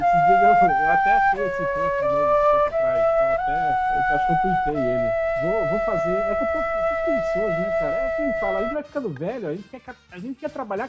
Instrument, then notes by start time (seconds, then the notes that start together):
flute
0.00 F5
0.67 G5
1.36 C#5
2.02 D5
2.71 E5
3.37 F#5
4.73 E5